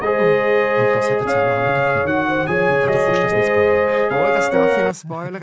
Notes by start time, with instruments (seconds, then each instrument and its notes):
0.00 tuba G#3, trombone G#4, horn C5, trumpet D#5
1.24 tuba C#4, horn C#5, trumpet F5
1.65 tuba C#3
2.04 tuba D#3, trombone F#4, trumpet F#5
2.28 horn C5
2.46 tuba F3, trombone G#4, horn C#5, trumpet G#5
2.68 tuba C#3
2.86 tuba F#3, trumpet D#5
3.06 tuba F3
3.31 tuba G#3, horn C5
4.10 tuba C#4, horn C#5, trumpet F5
4.50 tuba C4, trombone A#4, trumpet F#5
4.68 tuba A#3